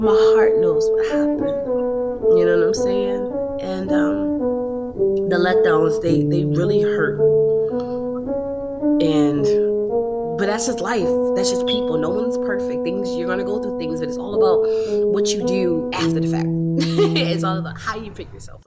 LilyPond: \new Staff \with { instrumentName = "tuba" } { \time 4/4 \tempo 4 = 109 a2 d'8 cis'8 b4 | a4 b4 cis'4 d'4 | b4 g4 a4 d4 | gis4 a4 b4 cis'4 |
d'4 gis4 ais2 | b1~ | b2 a4 gis4 | b4 e2. | }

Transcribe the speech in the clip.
my heart knows what happened. You know what I'm saying? And um, the letdowns, they they really hurt. And but that's just life. That's just people. No one's perfect. Things you're gonna go through things, but it's all about what you do after the fact. it's all about how you pick yourself